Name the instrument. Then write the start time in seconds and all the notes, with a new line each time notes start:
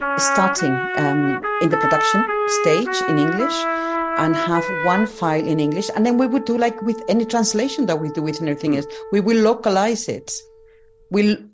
trumpet
0.01 C#4
0.57 F#4
1.42 G#4
1.71 A4
2.27 G#4
2.85 F#4
3.39 E4
4.53 B4
5.09 A4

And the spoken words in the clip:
starting um, in the production stage in English and have one file in English. And then we would do like with any translation that we do with anything else, we will localize it. We'll